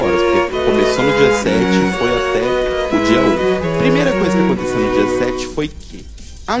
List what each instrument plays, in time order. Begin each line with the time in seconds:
0.00 cello A#3, viola F4, violin A#4 C#5
0.48 cello A3, viola F#4, violin B4 D#5
0.95 cello G#3, viola G#4, violin F5
1.42 cello F#3, viola C#4, violin A#4 F#5
1.91 cello A#3, viola F#4, violin C#5
2.39 cello B3, violin B4 D#5
2.68 cello A#3
2.89 cello G#3, viola E4, violin E5
3.36 cello F#3, viola F#4, violin D#5
3.59 cello E3, viola G#4, violin C#5
4.08 cello F#3, viola F#4, violin A#4
4.33 viola E4
4.56 cello B2, viola D#4, violin F#4 B4